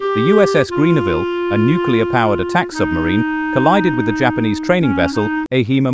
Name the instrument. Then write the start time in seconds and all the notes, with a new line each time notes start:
clarinet
0.00 G4
0.68 F4
2.71 D#4
4.79 C#4
5.12 D#4